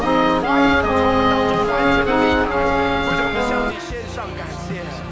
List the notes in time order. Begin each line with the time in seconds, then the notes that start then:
0.00 C4 D#4 G#4 D#5
0.42 C#4 F5
0.83 G#3 C4 D#5
1.66 C#4 F5
2.05 C4 D#4 F#5
2.47 C#4 F5
3.32 G#3 B3